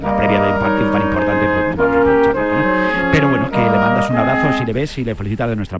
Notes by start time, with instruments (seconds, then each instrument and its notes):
0.00 bassoon G3, clarinet A#3, oboe A#4, flute D#5
0.59 clarinet D#4, flute C#5
1.15 bassoon G#3, oboe G#4, flute C5
1.76 bassoon A#3, clarinet C#4, oboe F4, flute A#4
2.05 oboe G4
2.33 bassoon G#3, clarinet D#4, oboe G#4, flute C5
2.62 bassoon F#3
2.91 bassoon F3, clarinet C#4, flute C#5
3.50 bassoon G3, clarinet A#3, oboe A#4, flute D#5
4.09 bassoon G#3, clarinet C4, oboe G#4